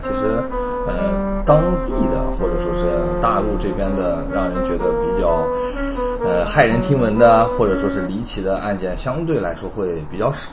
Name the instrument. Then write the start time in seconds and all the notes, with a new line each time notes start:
bassoon
0.02 C4
0.49 B3
0.96 G3
1.45 C4
1.89 C3
2.37 F3
3.81 C#3
4.27 C#4
4.53 C4
4.77 A#3
5.24 B3
5.73 C#4
5.94 B3
6.18 A#3
6.41 G#3
6.68 F#3
7.13 B3
7.62 C#4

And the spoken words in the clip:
其实，呃，当地的或者说是大陆这边的，让人觉得比较。呃，骇人听闻的或者说是离奇的案件，相对来说会比较少。